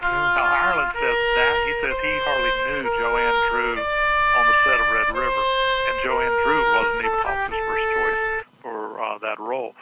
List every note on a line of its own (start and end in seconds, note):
0.01 0.94 F4
0.94 1.87 A#4
1.89 2.83 C5
2.83 3.75 A#4
3.75 5.13 D5
5.13 6.07 C5
6.09 7.02 A#4
7.02 7.24 A4
7.24 7.48 G4
7.50 8.43 A4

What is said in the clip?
Yeah. Now Ireland says that he says he hardly knew Joanne Dru on the set of Red River, and Joanne Dru wasn't even Hawks' first choice for uh, that role.